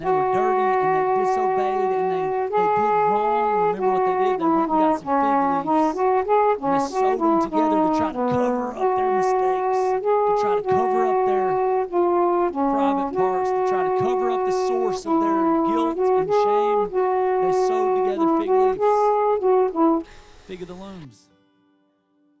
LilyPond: \new Staff \with { instrumentName = "saxophone" } { \time 4/4 \tempo 4 = 96 fis'1 | gis'2 fis'4 e'8 dis'8 | cis'4 dis'8 fis'8 gis'8 cis'8 fis'8 e'8 | dis'4 b4 fis'2 |
gis'4 fis'2 f'4 | cis'4 fis'2. | e'4. fis'8 gis'4 fis'4~ | fis'4 e'8 fis'8 gis'4 fis'8 e'8 | }